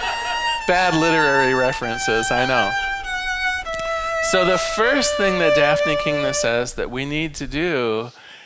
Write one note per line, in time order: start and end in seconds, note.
0.00 0.61 A#5
0.61 1.82 A5
1.82 3.03 G5
3.03 3.64 F#5
3.65 4.83 E5
4.83 6.65 D5